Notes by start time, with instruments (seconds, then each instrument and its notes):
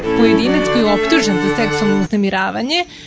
0.00 cello A2, viola C#4, violin E4 A4
0.42 cello F#3, viola D4, violin F#4 D5
0.64 cello D3
0.82 cello A3, violin A4 E5
1.02 viola C#4
1.21 cello D3, viola D4, violin F#5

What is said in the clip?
pojedinac koji je optužen za seksualno uznemiravanje,